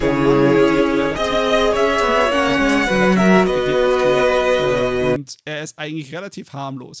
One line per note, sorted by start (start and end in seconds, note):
0.00 0.57 C#3
0.00 1.14 E4
0.00 1.15 G#4
0.00 1.15 C#5
0.57 1.15 C#4
1.14 1.74 C4
1.14 2.29 G#4
1.14 1.71 D#5
1.14 1.73 D#5
1.71 2.00 C#4
1.71 2.86 C#5
1.71 2.31 E5
2.00 2.28 B3
2.28 2.57 A#3
2.28 2.86 C#4
2.28 3.16 F#5
2.58 2.87 G#3
2.86 3.46 F#3
2.86 5.16 F#4
2.86 3.15 B4
3.16 3.46 A#4
3.16 3.45 E5
3.46 4.62 B3
3.46 5.16 B4
3.46 5.16 D#5
4.64 5.16 B2